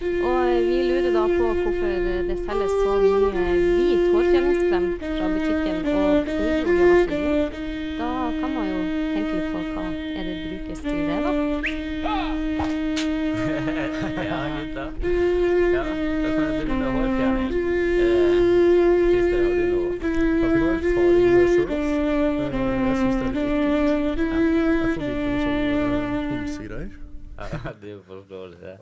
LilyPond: \new Staff \with { instrumentName = "viola" } { \time 4/4 \tempo 4 = 72 f'2. g'4 | f'2 dis'4 d'8 dis'8 | f'8 d'8 dis'2.~ | dis'4 d'4 dis'2~ |
dis'2 f'4 dis'4 | c'4 f'2. | e'4 f'4 d'4 c'4 | d'4 e'4 d'2 | }